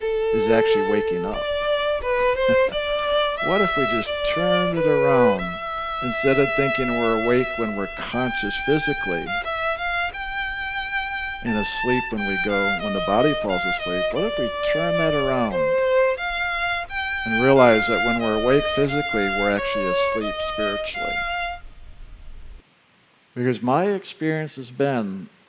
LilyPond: \new Staff \with { instrumentName = "violin" } { \time 4/4 \tempo 4 = 89 a'2 d''4 b'8 c''8 | d''4 e''4 d''4 b'4 | e''1 | g''4.~ g''16 f''16 e''8 f''8 g''4~ |
g''4 a''4 g''8 f''8 dis''4 | f''8 dis''8 d''2 c''4 | f''4 g''4 f''4 dis''4 | f''4 cis''4 dis''4 f''4 | }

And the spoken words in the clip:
is actually waking up. what if we just turned it around? Instead of thinking we're awake when we're conscious physically and asleep when we go, when the body falls asleep, what if we turn that around and realize that when we're awake physically, we're actually asleep spiritually? Because my experience has been